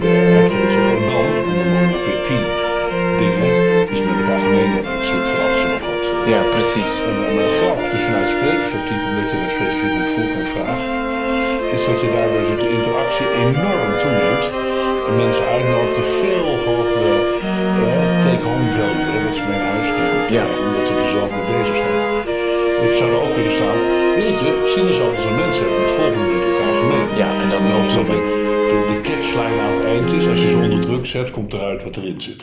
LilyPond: <<
  \new Staff \with { instrumentName = "violin" } { \time 4/4 \tempo 4 = 62 c''2 d''4 c''4 | ais'4 f''4 d''4 dis''4 | f''4 g''2 f''4 | dis''4 d''4 f''4 dis''4~ |
dis''4 d''4 dis''4 fis''4 | f''4 dis''4 f''4 d''4 | dis''2 f''8 dis''8 cis''4 | dis''4 c''4 ais'4 gis'4 | }
  \new Staff \with { instrumentName = "violin" } { \time 4/4 a'8 ais'8 c''4. ais'4 a'8 | ais'4 c''4 ais'4. a'8 | ais'2. c''4~ | c''4 ais'4 d''4 c''4~ |
c''4 ais'2.~ | ais'8 gis'8 fis'4 b'4 ais'4~ | ais'2 c''4 ais'4~ | ais'4 gis'4 f'2 | }
  \new Staff \with { instrumentName = "viola" } { \time 4/4 f'2.~ f'8. dis'16 | d'4 c'4 f'4 dis'4 | f'4 dis'2 c'4 | f'4. g'8 gis'4 g'4 |
fis'4 f'4 ais4 dis'4 | d'4 dis'4 gis'4 f'4 | dis'8 f'8 fis'4 f'2 | dis'2 cis'4 c'4 | }
  \new Staff \with { instrumentName = "cello" } { \time 4/4 f8 g8 a8 f8 ais4 f4 | g4 a4 ais4 c'4 | d'4 dis'2 a4~ | a4 ais4 b4 c'8 ais8 |
a4 ais4 fis8 f8 dis4 | ais4 b4 gis4 ais4 | c'4 ais4 a4 ais8 gis8 | g4 gis4 ais4 f4 | }
>>